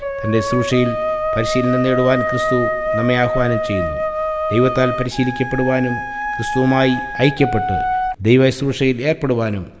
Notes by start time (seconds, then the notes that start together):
0.00 C#5
0.70 D#5
5.11 G#5
7.38 F#5